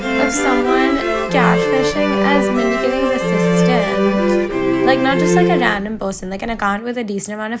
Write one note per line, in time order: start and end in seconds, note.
0.00 0.33 A3
0.00 0.33 C4
0.00 0.33 C5
0.00 0.64 F5
0.33 0.64 B3
0.33 0.64 D4
0.33 0.96 G4
0.64 0.96 C4
0.64 0.99 E4
0.64 1.28 E5
0.96 1.28 A3
0.96 1.14 F4
0.96 1.92 C5
1.14 1.29 G4
1.28 1.60 F3
1.28 1.93 A4
1.28 2.55 D5
1.64 1.93 D3
1.93 2.57 G3
1.93 3.20 G4
1.93 2.57 B4
2.55 3.21 C4
2.55 3.87 C5
2.55 2.87 E5
2.90 4.50 D5
3.20 3.85 F3
3.20 3.84 A4
3.86 4.50 G3
3.86 4.17 G4
3.86 4.47 B4
4.18 4.50 F4
4.47 5.09 C3
4.47 5.12 E4
4.47 5.11 G4
4.47 5.78 C5
5.09 5.72 F3
5.09 5.76 F4
5.09 5.78 A4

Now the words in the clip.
of someone catfishing as Mindy Kaling's assistant. Like not just like a random person, like an account with a decent amount of